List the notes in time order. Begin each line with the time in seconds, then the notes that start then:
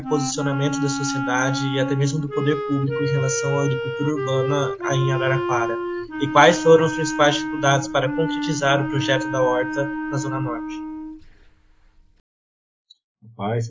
0.00 C4
0.34 C#4
2.27 G#4
2.87 A#4
4.13 G4
4.78 F4
6.08 D#4
8.00 D4
8.63 D#4